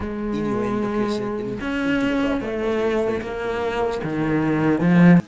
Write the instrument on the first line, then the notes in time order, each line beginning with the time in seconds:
cello
0.00 G#3
1.60 C#4
2.40 A3
3.21 A#3
4.03 D#3
4.80 F3